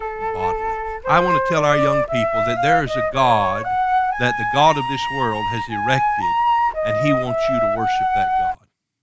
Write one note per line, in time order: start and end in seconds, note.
0.00 1.02 A4
1.03 1.55 C5
1.55 2.06 D5
2.07 2.56 E5
2.56 2.82 F5
2.86 3.12 D#5
3.12 3.63 C#5
3.63 4.11 F#5
4.11 4.63 G#5
4.65 5.68 A#5
5.69 6.20 G#5
6.20 6.72 A#5
6.73 7.25 D#5
7.26 7.76 E5
7.76 8.53 F#5